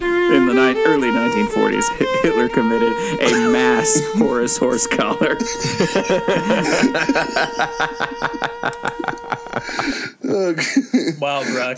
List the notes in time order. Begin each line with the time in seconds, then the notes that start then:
0.00 F4
0.50 G4
0.74 A4
0.99 A#4
1.50 A4
1.72 A#4
2.01 C5
2.25 A4
2.49 A#4
3.21 A4
4.19 A#4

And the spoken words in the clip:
in the ni- early 1940s, Hitler committed a mass Horace Horsecollar. Wow, Brock.